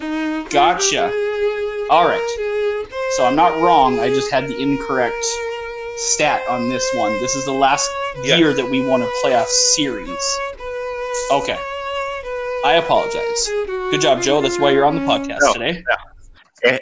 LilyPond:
\new Staff \with { instrumentName = "violin" } { \time 4/4 \tempo 4 = 125 dis'4 f'8 g'8 gis'2 | ais'4 gis'4 c''4 ais'4 | gis'4 ais'2.~ | ais'4 c''2. |
cis''4 b'2.~ | b'4 cis''4 b'2 | cis''4. b'4. ais'4 | gis'8 fis'4 f'16 dis'16 f'4 cis'4 | }